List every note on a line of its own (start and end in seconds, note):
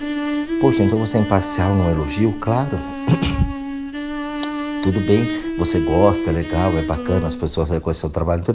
0.00 0.48 D4
0.48 0.95 E4
0.95 2.44 D4
2.44 3.93 C#4
3.93 4.92 D4
4.92 5.41 D#4
5.41 6.40 E4
6.42 6.91 D#4
6.94 7.43 B3